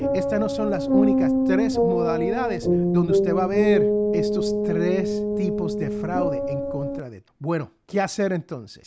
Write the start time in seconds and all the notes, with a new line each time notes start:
0.00 C#4
0.87 C4
1.74 A#3
2.65 F3
3.08 G3
3.51 G#3
6.14 C#4